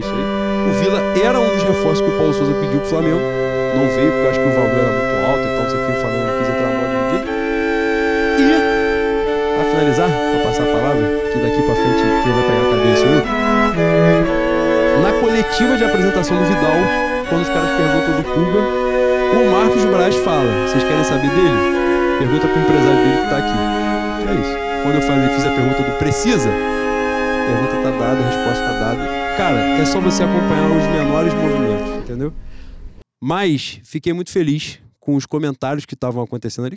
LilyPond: <<
  \new Staff \with { instrumentName = "violin" } { \time 4/4 \tempo 4 = 60 d''2. e''4~ | e''2.~ e''16 g''8.~ | g''4~ g''16 fis''2 a''8.~ | a''8. gis''16 fis''16 e''8 d''8 cis''4 fis''8.~ |
fis''16 gis''4 fis''4 dis''4.~ dis''16~ | dis''16 gis''2 fis''4.~ fis''16~ | fis''16 f''2 gis''4.~ gis''16 | fis''4 f''4 dis''2 | }
  \new Staff \with { instrumentName = "violin" } { \time 4/4 b'2. c''4~ | c''2.~ c''16 a'8.~ | a'1~ | a'16 d''4 e''8 gis'8 a'4.~ a'16~ |
a'16 b'4 cis''4 b'4.~ b'16~ | b'16 dis''4 cis''8 b'8 ais'4 gis'8.~ | gis'1~ | gis'2 ais'4 gis'4 | }
  \new Staff \with { instrumentName = "viola" } { \time 4/4 g'1~ | g'2.~ g'16 e'8.~ | e'4~ e'16 d'2~ d'8 e'16~ | e'16 fis'4 b8 e'4. d'8.~ |
d'4~ d'16 cis'4 fis'4.~ fis'16~ | fis'4~ fis'16 f'4 fis'4 dis'8.~ | dis'16 cis'2 dis'4.~ dis'16~ | dis'4 cis'2 c'4 | }
  \new Staff \with { instrumentName = "cello" } { \time 4/4 g2. c4~ | c2~ c16 c'4 cis'8.~ | cis'4~ cis'16 d'2~ d'8 cis'16~ | cis'16 b8 a8 gis8 e8 b4 d'8.~ |
d'16 b4 ais4 b4.~ b16~ | b16 c'4 cis'4 dis'4 gis8.~ | gis16 cis'2 c'4.~ c'16~ | c'4 cis'4 g4 gis4 | }
>>